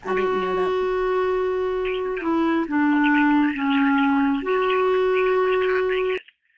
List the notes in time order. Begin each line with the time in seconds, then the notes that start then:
0.04 F#4
2.21 E4
2.68 D4
3.54 C#4
4.42 F#4